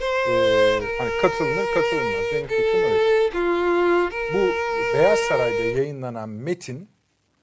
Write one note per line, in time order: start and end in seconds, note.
0.00 0.80 C5
0.80 2.44 A#4
2.48 3.31 A4
3.33 4.10 F4
4.10 5.75 A#4